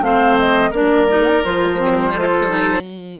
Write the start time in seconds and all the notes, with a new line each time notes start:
0.00 A3 C4 C5 F5
0.38 D#5
0.70 A#3 D4 A#4 D5
1.08 D#4
1.44 F3 F4 C5
1.77 C4
2.13 F4 A4
2.47 D#4